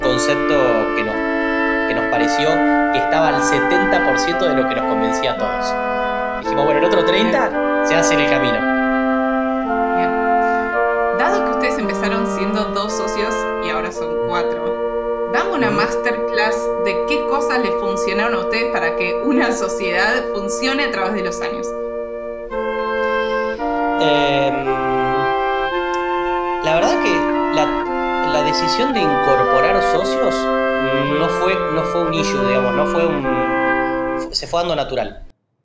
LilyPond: <<
  \new Staff \with { instrumentName = "flute" } { \time 4/4 \tempo 4 = 56 d''4 e''4 f''4 g''4 | e''2 c''4 d''4 | e''4 f''4 d''4 dis''4~ | dis''4 d''2.~ |
d''1~ | d''4 c''4 f''4 g''4 | a''4 ais''4 a''4 g''8 f''8 | e''4 d''2 c''4 | }
  \new Staff \with { instrumentName = "oboe" } { \time 4/4 a'2. g'4~ | g'8 a'8 b'4 a'4 g'4~ | g'4 f'2 ais'4 | c''4 ais'2.~ |
ais'1~ | ais'4 c''4 ais'4 c''4~ | c''4 d''8 e''8 f''8 e''8 d''4 | c''2 b'4 g'4 | }
  \new Staff \with { instrumentName = "clarinet" } { \time 4/4 f'4 e'4 d'2 | c'4 b4 e'4 d'4 | c'2 ais8 c'8 g'4 | f'1~ |
f'1~ | f'2. g'4 | f'2. g'4~ | g'4 a'4 g'8 f'8 e'4 | }
  \new Staff \with { instrumentName = "bassoon" } { \time 4/4 d'4 cis'4 d'4 b4 | c'4 gis4 a4 b4 | c'4 a4 ais8 a8 g4 | a4 ais2.~ |
ais1~ | ais4 a4 d'4 e'4 | f'4 d'4 c'4 b4 | c'4 f4 g4 c4 | }
>>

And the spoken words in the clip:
concepto que nos, que nos pareció que estaba al 70% de lo que nos convencía a todos. Dijimos, bueno, el otro 30 se hace en el camino. Bien. Dado que ustedes empezaron siendo dos socios y ahora son cuatro, dame una masterclass de qué cosas les funcionaron a ustedes para que una sociedad funcione a través de los años. Em, la verdad que la, decisión de incorporar socios no fue, no fue un issue, digamos, no fue un. se fue dando natural